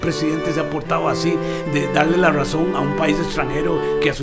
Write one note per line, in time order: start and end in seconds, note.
0.00 0.81 D3
0.00 0.84 A3
0.00 0.81 F#4
0.00 0.82 D5
0.84 1.67 E3
0.84 1.65 E4
0.84 1.65 G4
0.84 2.50 C5
1.65 2.53 F#3
1.65 3.73 D4
1.65 2.49 A4
2.50 3.35 G3
2.50 3.34 G4
2.50 3.31 B4
3.31 4.14 D3
3.31 4.14 F#4
3.31 4.14 A4
3.73 4.14 A3